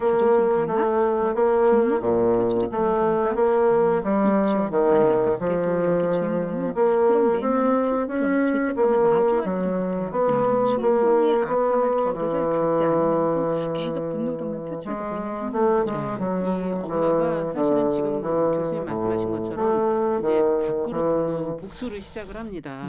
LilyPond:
\new Staff \with { instrumentName = "bassoon" } { \time 4/4 \tempo 4 = 89 ais4 a4 ais4 ais,4 | a4 ais4 g4 dis4 | f2 ais4 c'4 | cis'4 ais4 fis4 b4 |
ais4 b4 e2~ | e2 gis4 a8 gis8 | fis4 e4 d4 e4 | a,4 a4 dis4 e4 | }